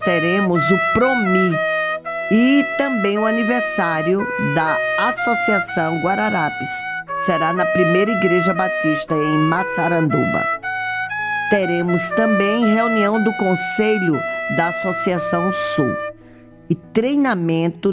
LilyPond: \new Staff \with { instrumentName = "trumpet" } { \time 4/4 \tempo 4 = 119 dis''4 e''4 fis''8 e''8 dis''4 | e''2~ e''16 dis''4.~ dis''16~ | dis''16 b'4 dis''4 f''4 fis''8.~ | fis''2 cis''4 dis''4 |
e''4 dis''4 cis''4 b'4 | e''4 fis''4 gis''4 fis''8 e''8 | d''4 e''4 fis''2 | e''2 d''2 | }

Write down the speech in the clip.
teremos o PROMI e também o aniversário da Associação Guararapes. Será na primeira Igreja Batista em Massaranduba. Teremos também reunião do Conselho da Associação Sul e treinamento